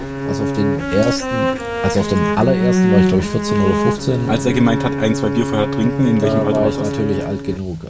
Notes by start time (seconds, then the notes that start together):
0.00 C#3
0.79 C#4
1.19 C4
1.56 A#3
1.98 G#3
2.38 F#3
3.22 G#3
3.97 C#3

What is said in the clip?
Also auf den ersten, also auf den allerersten war ich glaube ich 14 oder 15. Als er gemeint hat, ein, zwei Bier vorher trinken, in welchem da Alter war war ich das? natürlich alt genug.